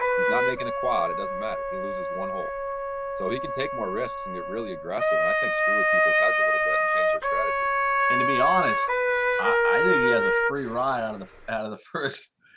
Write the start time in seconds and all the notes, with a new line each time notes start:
0.00 B4
0.56 C#5
4.98 D#5
7.22 C#5
8.88 B4
9.43 A#4